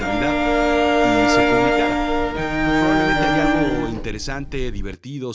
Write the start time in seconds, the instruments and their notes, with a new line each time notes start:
0.00 cello A#3, viola D4, violin A#4 F5
2.34 cello D#3, viola D#4, violin G5
3.13 viola D4